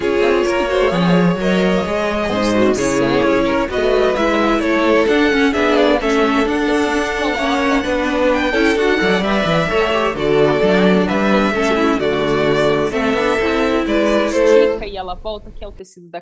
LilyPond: <<
  \new Staff \with { instrumentName = "violin" } { \time 4/4 \tempo 4 = 130 cis''2. dis''4~ | dis''2 cis''2 | dis''4 e''4 cis''4 fis''4 | e''8 d''8 e''4 fis''2~ |
fis''2 g''4 fis''4 | e''2 d''2 | e''2 d''2 | e''2 d''4 c''4 | }
  \new Staff \with { instrumentName = "violin" } { \time 4/4 gis'4 ais'8 c''8 cis''2~ | cis''4 c''4 gis'4. ais'8 | b'2 a'2 | gis'4 a'2. |
cis''4 b'4. a'4 d''8~ | d''4 cis''4 a'2 | b'4 a'8 e'8 fis'2 | a'2 b'4 a'4 | }
  \new Staff \with { instrumentName = "viola" } { \time 4/4 f'4. fis'8 gis'4 ais'4 | gis'4. fis'8 e'2 | fis'4 e'2 d'8 cis'8 | d'4 cis'4 d'2 |
cis'4 d'4. e'8 fis'8 a'8 | b'4 a'8 g'8 fis'4 d'4~ | d'4 cis'4 a2 | c'8 d'8 e'2. | }
  \new Staff \with { instrumentName = "cello" } { \time 4/4 cis'8 c'8 ais4 f4 fis4 | gis4 gis,4 cis4 cis'4 | b8 a8 gis4 a4 d'8 cis'8 | b4 a4 d'2 |
ais4 b4. cis'8 d'8 fis8 | g8 e8 a4 d4 fis4 | g4 a4 d2 | a8 b8 c'4 gis4 a4 | }
>>